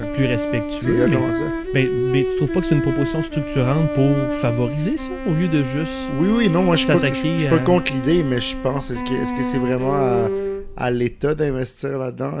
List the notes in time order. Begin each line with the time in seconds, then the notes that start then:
0.00 D4
0.83 E4
1.65 F#4
2.48 E4
3.30 D4
4.95 C4
8.93 B3
9.78 G3